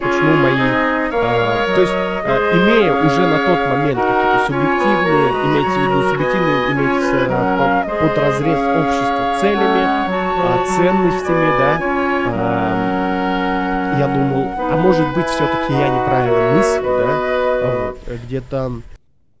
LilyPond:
<<
  \new Staff \with { instrumentName = "flute" } { \time 4/4 \tempo 4 = 107 cis''4 dis''4 f''4 dis''4~ | dis''4 f''2 fis''4 | gis''4 ais''2 gis''4~ | gis''4 fis''8 f''8 dis''4 f''4~ |
f''4 fis''4 a''2 | gis''2 fis''2~ | fis''2. gis''4 | fis''4 e''4 dis''2 | }
  \new Staff \with { instrumentName = "oboe" } { \time 4/4 gis'2 cis''2 | c''4 cis''2 ais'4 | cis''4. b'8 cis''8 ais'8 dis''4 | cis''8 b'8 ais'4 c''4 cis''4~ |
cis''1 | d''4 cis''4 ais'2~ | ais'2 b'2~ | b'4 cis''4 b'2 | }
  \new Staff \with { instrumentName = "clarinet" } { \time 4/4 f'4 dis'4 ais'2 | gis'2. fis'4 | f'4 fis'2. | f'4 cis'4 gis'2~ |
gis'4 cis'4 fis'2~ | fis'4 f'4 cis'2~ | cis'2 dis'4 e'4 | fis'1 | }
  \new Staff \with { instrumentName = "bassoon" } { \time 4/4 cis'4 c'4 ais8 gis8 fis4 | gis4 cis'2 dis'4 | cis'8 b8 ais8 gis8 fis4 b4 | cis'4 fis4 gis4 cis'4~ |
cis'4 a8 gis8 fis8 f8 fis4 | b4 cis'4 fis2~ | fis2 b4 e'4 | dis'4 ais4 b2 | }
>>